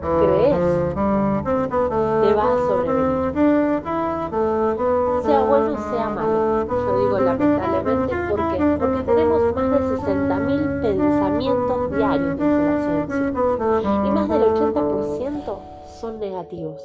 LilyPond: \new Staff \with { instrumentName = "bassoon" } { \time 4/4 \tempo 4 = 126 e4 f4 g4 c'8 b8 | a4 b4 c'4 d'4 | e'4 a4 b4 a4 | gis4 a4 b4 c'8 d'8 |
e'8 c'8 f'8 e'8 d'8 c'8 ais4 | c'4 cis'2 d'4 | b4 cis'4 d'4. cis'8 | b8 a8 g4 a4 d4 | }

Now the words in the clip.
crees te va a sobrevenir. Sea bueno, sea malo. Yo digo lamentablemente, ¿por qué? Porque tenemos más de 60.000 pensamientos diarios, dice la ciencia. Y más del 80% son negativos.